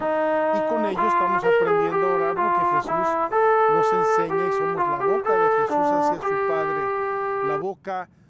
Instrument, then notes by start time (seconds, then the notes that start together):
trombone
0.00 D#4
0.97 F4
1.42 A#4
1.66 G#4
1.91 G4
2.36 F4
2.87 E4
3.31 A4
4.29 G4
4.77 F4
5.00 G4
5.24 A4
5.69 D4
6.22 G4